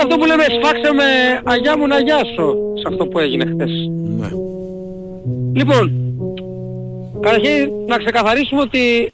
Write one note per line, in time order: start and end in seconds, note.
0.00 0.47 B3
0.47 1.42 A#3
1.44 1.90 B3
1.90 2.37 A#3
2.37 2.85 G#3
2.88 3.29 F#3
3.29 4.24 E3
4.30 5.24 F#3
5.24 6.18 B2
6.18 7.13 F#3
7.14 8.10 G#3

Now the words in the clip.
αυτό που λέμε σφάξε με αγιά μου να γιάσω σε αυτό που έγινε χθες. ναι. Λοιπόν, καταρχήν να ξεκαθαρίσουμε ότι